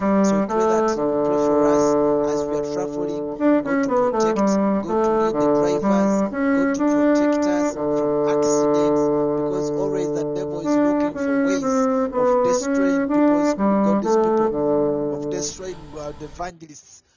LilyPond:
\new Staff \with { instrumentName = "bassoon" } { \time 4/4 \tempo 4 = 124 g4 a4 d2~ | d2. d'8 cis'8 | b8 a8 g4 a4 d4 | g4 cis'4 d'2 |
d1~ | d2 d'4 cis'4 | c'4 b4 cis'4 d'4 | g4 a4 d2 | }